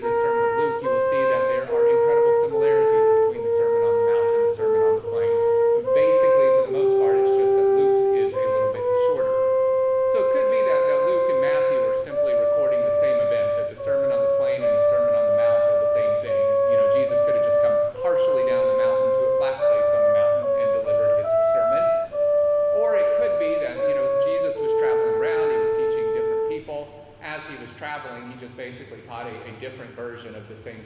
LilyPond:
\new Staff \with { instrumentName = "horn" } { \time 4/4 \tempo 4 = 72 ais'4 c''4 ais'4 a'4 | ais'4. a'8 ais'4 c''4 | g'2 c''8 b'8 c''4~ | c''2~ c''8 d''4.~ |
d''8 cis''4 d''2 cis''8~ | cis''8 d''4 c''2 d''8~ | d''8 cis''8 d''8 e''4 d''4.~ | d''8 cis''4 a'2~ a'8 | }